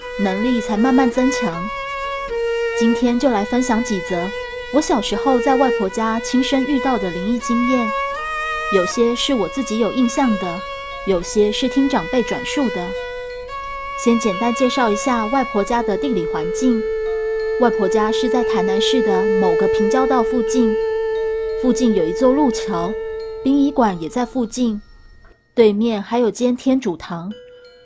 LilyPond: \new Staff \with { instrumentName = "viola" } { \time 4/4 \tempo 4 = 79 b'4 ais'8 b'8 cis''4 ais'4 | b'2~ b'8. ais'4 b'16~ | b'4.~ b'16 cis''4 dis''4 cis''16~ | cis''2~ cis''8. b'4~ b'16~ |
b'4.~ b'16 cis''2~ cis''16~ | cis''8. a'2.~ a'16~ | a'1~ | a'1 | }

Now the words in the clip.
能力才慢慢增强。今天就来分享几则我小时候在外婆家亲身遇到的灵异经验。有些是我自己有印象的，有些是听长辈转述的。先简单介绍一下外婆家的地理环境。外婆家是在台南市的某个平交道附近，附近有一座路桥，殡仪馆也在附近，对面还有间天主堂。